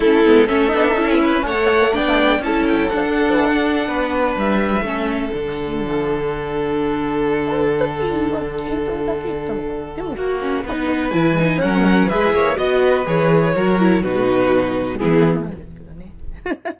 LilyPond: <<
  \new Staff \with { instrumentName = "violin" } { \time 4/4 \tempo 4 = 124 a'4 e''2 fis''4 | g''4 a''8 g''8 fis''2~ | fis''4 e''2 fis''4~ | fis''1~ |
fis''1~ | fis''2. gis''4 | fis''4 e''4 dis''4 cis''4~ | cis''4 b'2 gis'4 | }
  \new Staff \with { instrumentName = "violin" } { \time 4/4 e'4 a'4. b'8 cis''4 | d''4 a'2. | b'2 a'2~ | a'1~ |
a'1~ | a'4 fis'4 b'2 | ais'4 b'8 cis''8 dis''8 b'4. | ais'4 fis'2 e'4 | }
  \new Staff \with { instrumentName = "viola" } { \time 4/4 cis'8 b8 cis'8 d'8 e'4 a'4 | d'4 e'4 d'2~ | d'2 cis'4 d'4~ | d'1~ |
d'1~ | d'4 fis'8 cis'8 dis'4 e'8 dis'8 | cis'4 gis'4 fis'4 gis'4 | fis'8 e'8 dis'2 b4 | }
  \new Staff \with { instrumentName = "cello" } { \time 4/4 a8 gis8 a8 b8 cis'4 a4 | b4 cis'4 d'2 | b4 g4 a4 d4~ | d1~ |
d1~ | d4 ais4 b4 e4 | fis4 gis8 ais8 b4 e4 | fis4 b,2 e4 | }
>>